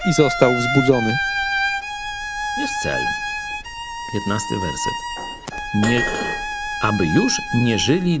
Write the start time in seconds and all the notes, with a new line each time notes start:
0.00 F5
0.92 G5
1.81 G#5
3.64 A#5
5.50 G#5